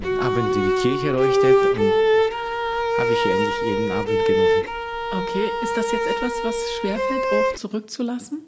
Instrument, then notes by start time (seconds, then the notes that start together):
violin
0.03 F#4
1.17 G4
1.77 A4
2.30 A#4
4.05 A4
4.66 A#4
6.95 C5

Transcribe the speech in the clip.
Abend die Kirche leuchtet und habe ich endlich jeden Abend genossen. Okay, ist das jetzt etwas, was schwerfällt, auch zurückzulassen?